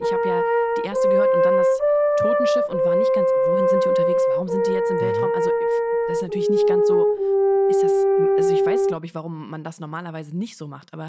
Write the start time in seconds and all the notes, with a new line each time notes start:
0.00 A#4
0.92 C5
1.79 D5
2.70 C5
4.47 A#4
6.28 G#4
7.16 G4